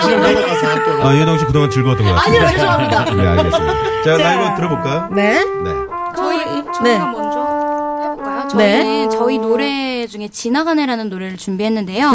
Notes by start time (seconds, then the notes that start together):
0.00 B4
0.49 A4
1.53 G4
2.03 F4
2.56 D4
3.08 G4
3.57 A4
4.09 G4
4.33 F4
4.61 E4
5.11 G4
5.90 F4
6.14 E4
6.66 F4
7.15 D4
8.19 C#4
8.70 A3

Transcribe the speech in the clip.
지금 내려가서 학교 아, 예동 씨 그동안 즐거웠던 것 같아요. 아니요, 죄송합니다. 네, 알겠습니다. 자, 라이브 들어볼까요? 네. 네. 저희 저희가 네. 먼저 해볼까요? 저희는 저희 노래 중에 지나가네라는 노래를 준비했는데요.